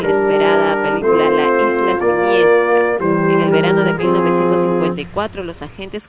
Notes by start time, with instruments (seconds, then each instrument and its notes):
0.00 tuba G3, trombone D4, horn G4, trumpet A#4
1.00 tuba A3, trombone C4, horn F4, trumpet C5
2.00 tuba A#3, trombone A#3, trumpet D5
2.97 tuba E3, trombone G3, horn G4, trumpet C5
3.51 trumpet A#4
3.98 tuba F3, trombone C4, horn F4, trumpet G#4